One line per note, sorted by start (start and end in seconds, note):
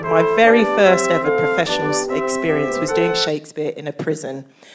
0.00 0.42 A3
0.00 0.42 E4
0.00 0.41 A4
0.00 0.44 C5
0.42 0.83 B3
0.42 0.82 D4
0.42 1.23 G4
0.42 0.83 D5
0.82 1.64 C4
0.82 1.22 C4
0.82 1.23 E5
1.22 1.63 A3
1.22 1.64 A4
1.22 1.64 F5
1.65 2.09 B3
1.65 2.07 D4
1.65 2.48 G4
1.65 2.06 D5
2.08 2.48 C4
2.08 2.68 C4
2.08 2.88 E5
2.48 2.87 G4
2.48 3.29 C5
2.68 2.89 B3
2.87 3.29 A3
2.87 3.29 A4
2.87 3.29 F#5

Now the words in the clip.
My very first ever professional experience was doing Shakespeare in a prison.